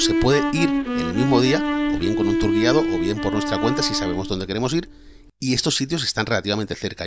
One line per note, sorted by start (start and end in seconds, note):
0.00 0.29 E4
0.29 0.54 D4
0.54 0.82 C#4
0.85 1.14 B3
1.14 1.43 C#4
1.43 2.00 D4
2.01 3.15 E4
3.15 4.30 D4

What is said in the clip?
Se puede ir en el mismo día o bien con un tour guiado, o bien por nuestra cuenta si sabemos dónde queremos ir. y estos sitios están relativamente cerca.